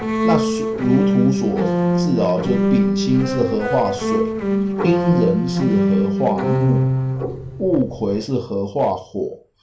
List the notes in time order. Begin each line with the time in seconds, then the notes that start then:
0.00 A3
0.80 G3
1.59 F3
2.43 G3
3.21 C4
3.59 B3
4.00 A3
4.39 G3
4.83 F3
5.60 G3
6.41 C3